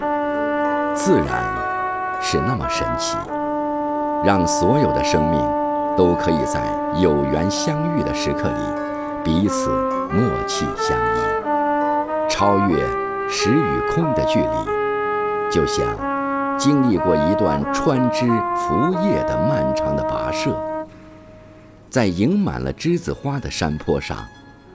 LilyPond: \new Staff \with { instrumentName = "trombone" } { \time 4/4 \tempo 4 = 92 d'2 fis'2 | e'4 d'2.~ | d'1~ | d'2~ d'8 c'4 g'8~ |
g'8 a'4 d'4 dis'8 f'8 g'8~ | g'8 gis'4 dis'4 gis'4.~ | gis'8 cis'4. dis'4 cis'8 dis'8 | f'4 dis'2. | }